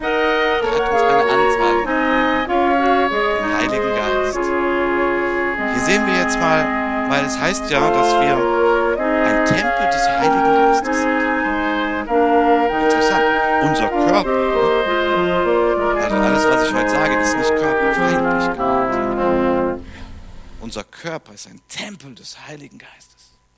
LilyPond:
<<
  \new Staff \with { instrumentName = "flute" } { \time 4/4 \tempo 4 = 97 fis''4 a'16 fis''16 f''8 ais''4 gis''4 | f''4 dis''2 cis''4~ | cis''4 dis''2.~ | dis''8 f''4 cis''4 dis''4 f''8~ |
f''8 g''4 gis''2 f''8~ | f''8 g''2 f''8 dis''4~ | dis''4 d''4 dis''4 c''4 | ais'4 gis'4 g'8 f'4. | }
  \new Staff \with { instrumentName = "oboe" } { \time 4/4 dis''4 cis''2 dis''4 | cis''2 c''4 gis'4~ | gis'1~ | gis'8 c''4 ais'4 gis'4.~ |
gis'8 ais'4 gis'4 c''4 ais'8~ | ais'2. c''4~ | c''4. ais'16 gis'16 ais'4 gis'4~ | gis'8 g'4 f'8 e'4 c'4 | }
  \new Staff \with { instrumentName = "clarinet" } { \time 4/4 ais'4. gis'8 fis'8 f'8 dis'4 | f'8 fis'8 gis'8 dis'8 gis'8 fis'8 f'4~ | f'4 c'2.~ | c'8 f'2 dis'4 cis'8~ |
cis'4. dis'2 d'8~ | d'8 dis'2 f'8 g'4 | f'2 dis'2~ | dis'8. cis'16 c'4 ais8 gis4. | }
  \new Staff \with { instrumentName = "bassoon" } { \time 4/4 dis'4 ais2 c'4 | cis'4 gis2 cis4~ | cis4 gis2.~ | gis8 a4 ais4 c'4 cis'8~ |
cis'8 ais4 c'4 gis4 ais8~ | ais8 dis4 dis'4 d'8 c'8 ais8 | gis8 f8 ais8 gis8 g8 dis8 gis4 | dis4 f4 c4 f,4 | }
>>